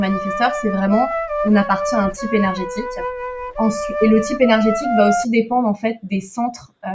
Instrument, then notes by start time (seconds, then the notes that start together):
flute
0.00 D5
0.88 E5
1.28 D5
1.51 C#5
1.70 D5
2.16 C#5
2.56 B4
3.54 D5
4.40 E5
4.82 F5